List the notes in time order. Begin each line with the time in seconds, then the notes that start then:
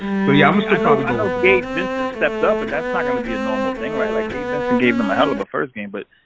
0.00 G3
0.52 A3
1.11 B3
1.63 C4
2.13 A3
2.70 B3
3.27 C4
3.75 A3
4.33 B3
4.83 C#4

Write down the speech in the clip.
So yeah, I'm gonna I still know, probably I go know with the Gabe Vincent stepped up, but that's not going to be a normal thing, right? Like Gabe Vincent gave them a hell of a first game, but